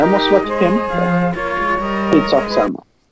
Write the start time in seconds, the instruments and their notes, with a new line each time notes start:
0.00 cello D#4 G4, saxophone A#4, flute D#5
0.43 cello G#3 G#4, saxophone C5
0.88 cello F3, flute F5
1.34 cello A#3 F4, saxophone C#5, flute C#5
1.58 cello G#3
1.78 cello G3 A#4, flute D#5
2.26 cello G#3
2.46 cello G#4, saxophone B4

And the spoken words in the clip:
det måste varit femte. Skitsak samma.